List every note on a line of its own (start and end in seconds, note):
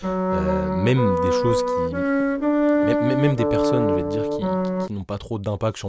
0.02 0.94 F#3
0.94 1.90 B3
1.91 2.39 C#4
2.40 3.35 D4
3.36 4.40 D3
4.40 4.88 F#3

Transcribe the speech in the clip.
euh, même des choses qui... Même, même, des personnes, je vais te dire, qui, qui n'ont pas trop d'impact sur